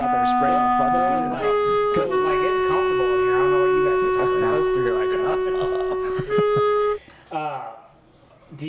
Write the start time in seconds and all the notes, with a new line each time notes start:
0.00 B3
1.39 G#4
2.07 F#4
6.27 G#4